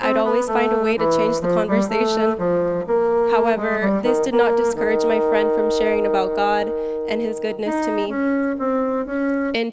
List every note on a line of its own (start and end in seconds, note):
0.00 0.24 C4
0.24 0.47 B3
0.47 0.94 A3
0.97 1.41 E3
1.41 1.65 F3
1.67 1.89 G3
1.89 2.36 A3
2.38 2.85 F3
2.86 3.56 A#3
3.56 3.79 G#3
3.81 4.02 G3
4.02 4.26 D#3
4.31 4.74 A#3
4.74 7.60 D#3
7.65 8.08 D#4
8.08 8.56 C#4
8.58 9.05 C4
9.05 9.53 C#4